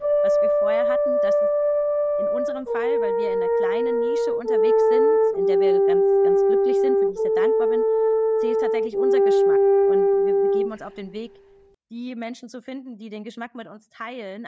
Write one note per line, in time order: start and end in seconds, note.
0.00 2.66 D5
2.66 4.44 A#4
4.44 5.33 A4
5.33 7.12 G4
7.16 8.92 A4
8.92 10.71 G4